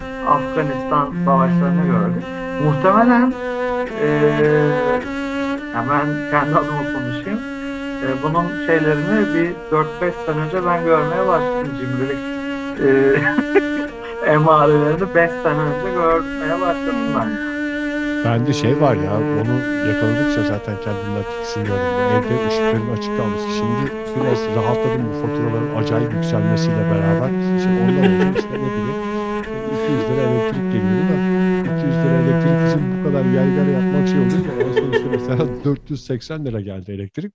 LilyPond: \new Staff \with { instrumentName = "cello" } { \time 4/4 \tempo 4 = 54 c'4 f4 c'4 b8 a8 | b8 cis'8 d'4. cis'4 d'8~ | d'8 ais4 b4 cis'4 d'8~ | d'8 ais4 b4 cis'4 d'8~ |
d'8 d4 d'4 ais4 b8 | a8 gis4 a4 d4 e8~ | e8 fis4 gis4 a4 fis8~ | fis8 e4 fis4. b,4 | }